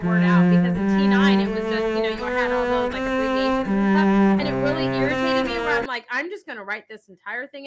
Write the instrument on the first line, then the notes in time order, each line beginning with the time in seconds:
cello
0.02 F3
0.76 G3
1.46 A3
2.18 B3
2.92 C4
3.66 G3
4.39 C3
5.10 C4
5.45 A#3